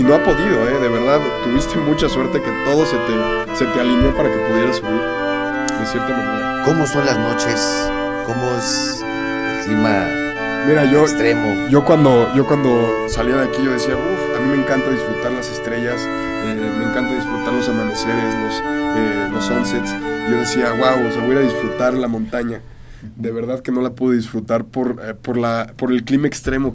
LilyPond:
<<
  \new Staff \with { instrumentName = "violin" } { \time 4/4 \tempo 4 = 87 d''2. c''4 | d''4 e''8 d''8 c''4 d''4 | e''2 d''2 | a''4 g''4 fis''4 g''4 |
fis''4 e''4 cis''4 d''4~ | d''2. e''4 | fis''4 g''2 fis''4 | e''8 fis''16 g''16 fis''4 e''8 d''4. | }
  \new Staff \with { instrumentName = "oboe" } { \time 4/4 a'4 b'2~ b'8 a'8 | gis'8 a'8 b'4 a'4 g'4~ | g'1~ | g'4 a'2.~ |
a'4 b'4 a'2~ | a'1~ | a'4 b'4 a'2 | b'4 a'2. | }
  \new Staff \with { instrumentName = "clarinet" } { \time 4/4 fis'2 e'2 | f'4 e'4. f'8 e'8 d'8~ | d'8 c'4. d'2 | c'8 d'8 e'4 d'4 a4 |
d'4 b4 e'4 fis'4~ | fis'2. e'4 | d'2 e'4 d'4~ | d'2 cis'4 fis'4 | }
  \new Staff \with { instrumentName = "bassoon" } { \time 4/4 d'8 cis'8 b8 a8 gis4 fis8 c'8 | b8 a8 gis4 a4 b4 | c'2 b2 | c'4 cis'4 d'4 cis'4 |
d'4 gis4 a4 d4~ | d2. cis'4 | c'4 b4 cis'4 d'4 | g4 a2 d4 | }
>>